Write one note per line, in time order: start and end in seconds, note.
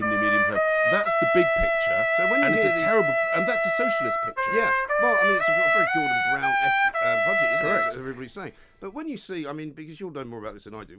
0.00 0.51 D5
0.54 1.04 D#5
1.04 4.36 E5
4.36 4.87 C5
4.88 5.40 D5
5.40 5.86 E5
5.86 6.38 F#5
6.41 6.92 G5
6.93 7.96 E5